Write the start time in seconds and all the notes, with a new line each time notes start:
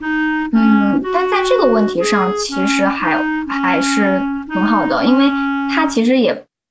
0.00 D#4
0.51 C#4
1.01 F#4
1.97 G#4
2.48 C#4
2.99 D#4
3.46 C#4
4.47 D#4
4.97 C#4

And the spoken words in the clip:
嗯，但在这个问题上，其实还还是挺好的，因为他其实也